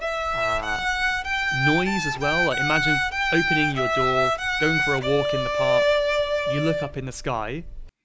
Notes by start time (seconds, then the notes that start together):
0.00 E5
0.62 F#5
1.24 G5
1.85 A5
2.20 G5
2.50 F#5
3.11 G5
3.76 E5
4.38 F#5
5.01 D5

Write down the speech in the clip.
uh, noise as well. Like imagine opening your door, going for a walk in the park, you look up in the sky,